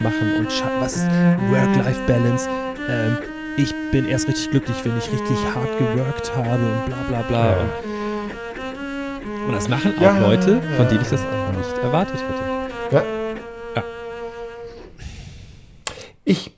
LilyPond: \new Staff \with { instrumentName = "cello" } { \time 4/4 \tempo 4 = 130 dis'4 c'4 f4 g4 | c'2 d'4 dis'4~ | dis'2 c'8 ais8 gis4 | a4 ais4 c'4 cis'8 c'8 |
ais4 gis4 ais8 c'8 cis'4 | gis4 dis'4 ais4 dis'8 d'8 | c'4 b4 c'4. ais8 | a4 ais2. | }